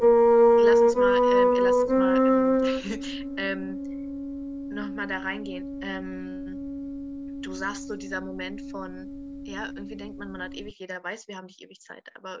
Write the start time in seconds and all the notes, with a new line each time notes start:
0.00 A#3
0.93 B3
1.86 C4
2.79 C#4